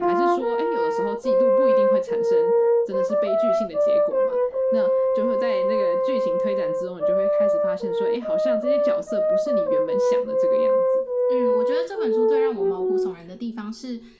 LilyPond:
\new Staff \with { instrumentName = "horn" } { \time 4/4 \tempo 4 = 146 f'4 ais'2 c''4~ | c''4 ais'2 c''8 d''8 | e''4 d''4 c''8 b'8 c''4~ | c''1~ |
c''4 d''2 ais'4 | dis''4 d''4 dis''4 d''8 c''8 | b'4 c''2 b'4~ | b'4 a'4. g'8 fis'4 | }